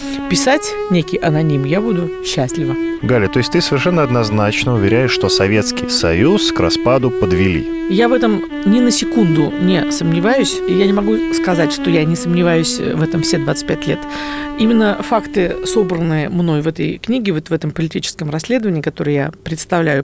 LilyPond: \new Staff \with { instrumentName = "viola" } { \time 4/4 \tempo 4 = 120 cis'4 gis'4 fis'2~ | fis'4 e'4 d'2~ | d'4. e'8 fis'4 b4 | e'2 fis'4 e'4~ |
e'4 d'4 e'4 d'4 | cis'4 fis'4 e'4 d'8 cis'8 | b2 e'4 d'4~ | d'2. fis'4 | }